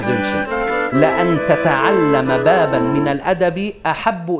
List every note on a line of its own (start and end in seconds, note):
0.00 0.44 G3
0.00 0.45 D4
0.00 0.47 B4
0.00 0.46 G5
0.45 0.68 A3
0.45 0.67 C4
0.45 0.91 A4
0.45 0.90 F5
0.68 0.90 B3
0.68 0.89 D4
0.89 1.35 C4
0.89 2.23 E4
0.89 1.13 G4
0.89 1.34 E5
1.13 1.36 A4
1.34 1.80 G#3
1.34 1.78 B4
1.34 1.79 D5
1.78 2.23 A3
1.78 2.23 A4
1.78 2.25 C5
2.23 2.67 E3
2.23 2.45 D4
2.23 2.68 G#4
2.23 2.44 B4
2.44 3.16 C4
2.44 3.11 A4
2.68 3.15 A2
2.68 3.12 E4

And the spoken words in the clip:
Söhnchen, لأن تتعلم بابا من الأدب أحب